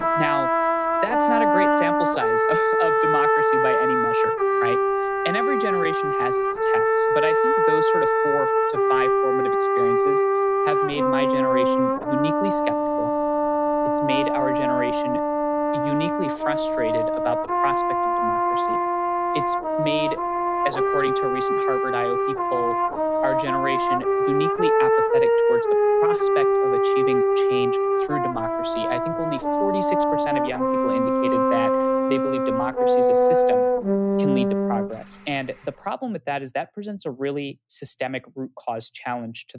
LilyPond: \new Staff \with { instrumentName = "trombone" } { \time 4/4 \tempo 4 = 55 e'4 d'4 a'2 | g'2 a'2 | g'2 c'4 d'4~ | d'2. dis'4 |
f'2 dis'8 f'8 g'4~ | g'8 f'8 dis'8 f'8 g'8 a'8 ais'8 gis'8 | g'4.~ g'16 f'16 e'4 d'4 | c'2 b4 g4 | }